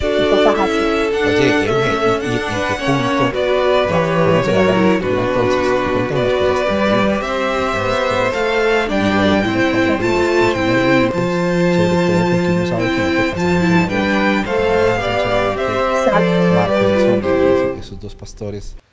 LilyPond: <<
  \new Staff \with { instrumentName = "violin" } { \time 4/4 \tempo 4 = 108 d''4 e''4 fis''4 e''4 | fis''2 d''4 cis''4~ | cis''4 b'2 d''4~ | d''4 e''2 f''4 |
g''2 a''4 g''4 | a''2. g''4 | a''4 g''4 f''2 | e''4 d''2 c''4 | }
  \new Staff \with { instrumentName = "violin" } { \time 4/4 a'1~ | a'8 b'8 cis''4 b'2 | ais'4 fis'2 b'4~ | b'4 c''2. |
d''4 c''2.~ | c''1~ | c''4 b'4 c''4 d''4 | c''2 b'4 g'4 | }
  \new Staff \with { instrumentName = "viola" } { \time 4/4 fis'4 e'4 d'4 a4 | d'4 cis'4 fis'4 g'4 | fis'8 e'8 d'2 fis'4 | g'2. a'4 |
d'4 e'4 f'4 e'4 | f'2. e'4 | f'8 e'8 d'4 a'4 g'4~ | g'4 a'4 g'8 f'8 e'4 | }
  \new Staff \with { instrumentName = "cello" } { \time 4/4 d'4 cis'4 d'4 cis'4 | d'4 ais4 b4 e4 | fis4 b,2 b4 | g4 c'4 b4 a4 |
g4 c'4 a4 c'4 | f2. c'4 | f4 g4 a4 b4 | c'4 f4 g4 c4 | }
>>